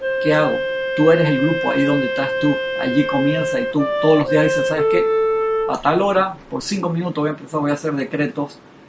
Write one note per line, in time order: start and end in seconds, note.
0.00 3.75 C5
3.76 4.25 D5
4.25 4.75 C5
4.75 5.75 A4